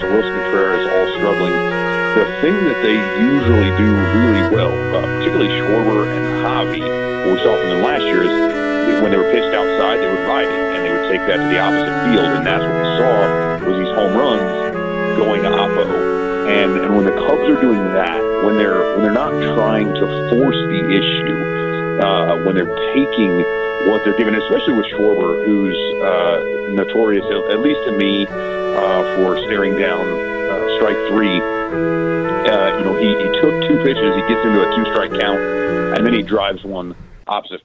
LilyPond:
<<
  \new Staff \with { instrumentName = "clarinet" } { \time 4/4 \tempo 4 = 53 cis''1 | b'2 dis''4 e''4~ | e''2 fis''4 e''4 | d''4 cis''8 b'8 a'4 b'4 |
cis''8 d''16 e''16 d''8 cis''8 b'2 | cis''2 b'2 | cis''4 d''4 b'4 cis''4 | b'2 cis''4 b'4 | }
  \new Staff \with { instrumentName = "trumpet" } { \time 4/4 ais'4 gis'8 ais'8 b'4 ais'4 | fis'2 b'2 | a'2. gis'4 | fis'4 gis'4 fis'4. e'8~ |
e'4 fis'4 gis'2 | a'2 b'2 | a'2 b'4. a'8 | gis'8 a'8 b'4 a'4 gis'4 | }
  \new Staff \with { instrumentName = "cello" } { \time 4/4 fis'4 gis'4 fis'4. e'8 | dis'2 fis'4 e'8 d'8 | cis'2 d'8 cis'8 b4 | a4 gis4 cis'4 b4 |
a2 e'2~ | e'1~ | e'4 fis'4 e'2~ | e'2. d'4 | }
  \new Staff \with { instrumentName = "tuba" } { \time 4/4 fis4 f4 fis4 fis,4 | b,2 b8 a8 gis4 | a2 d4 e4 | fis4 f4 fis4 gis4 |
a4 d4 e2 | a2 gis2 | a4 fis4 gis4 a4 | e8 fis8 gis8 e8 a8 gis8 fis8 f8 | }
>>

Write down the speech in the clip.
and Willson Contreras all struggling, the thing that they usually do really well, uh, particularly Schwarber and Javi, what we saw from them last year is when they were pitched outside, they would ride it and they would take that to the opposite field, and that's what we saw was these home runs going oppo. And and when the Cubs are doing that, when they're when they're not trying to force the issue, uh, when they're taking what they're given, especially with Schwarber, who's uh, notorious, at least to me, uh, for staring down uh, strike three. Uh, you know, he, he took two pitches, he gets into a two strike count, and then he drives one opposite